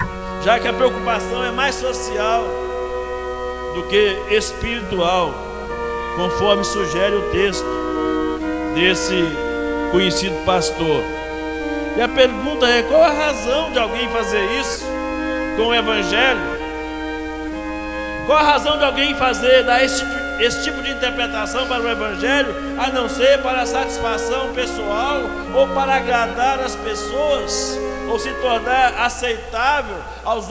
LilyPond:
<<
  \new Staff \with { instrumentName = "oboe" } { \time 4/4 \tempo 4 = 66 cis''2 dis''2~ | dis''2~ dis''16 d''4.~ d''16~ | d''16 dis''4 f''2 g''8.~ | g''2~ g''16 gis''4 g''8.~ |
g''16 gis''4 f''4 g''4 gis''8.~ | gis''16 f''2.~ f''8.~ | f''8 dis''8 f''4 fis''4 f''4 | dis''8 f''16 fis''16 dis''4. cis''4. | }
  \new Staff \with { instrumentName = "violin" } { \time 4/4 ais'2 b'2~ | b'4~ b'16 ais'2~ ais'8 gis'16~ | gis'16 fis'4 b'4 ais'4.~ ais'16~ | ais'4~ ais'16 c''2 cis''8.~ |
cis''16 c''4 ais'2 c''8.~ | c''16 gis'2.~ gis'8.~ | gis'2 ais'4 f'4 | ais'4 gis'2. | }
  \new Staff \with { instrumentName = "cello" } { \time 4/4 fis'1~ | fis'2~ fis'16 f'4.~ f'16~ | f'16 dis'2 d'4 dis'8.~ | dis'2.~ dis'16 ais'8.~ |
ais'16 dis'4 f'4 dis'4.~ dis'16~ | dis'16 cis'2.~ cis'8.~ | cis'1~ | cis'2 c'4 f'4 | }
  \new Staff \with { instrumentName = "bassoon" } { \time 4/4 fis2 b2~ | b4~ b16 fis8 gis8 ais4.~ ais16~ | ais16 b8 ais8 gis4 ais4 dis8.~ | dis16 dis'8 d'8 c'8 ais8 gis4 ais8.~ |
ais16 c'4 d'4 dis'4 gis8.~ | gis16 cis2.~ cis8. | cis'4 c'4 ais4 gis4 | fis4 gis2 cis4 | }
>>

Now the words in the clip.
já que a preocupação é mais social do que espiritual, conforme sugere o texto desse conhecido pastor. E a pergunta é: qual a razão de alguém fazer isso com o Evangelho? Qual a razão de alguém fazer, dar esse, esse tipo de interpretação para o Evangelho, a não ser para a satisfação pessoal ou para agradar as pessoas, ou se tornar aceitável aos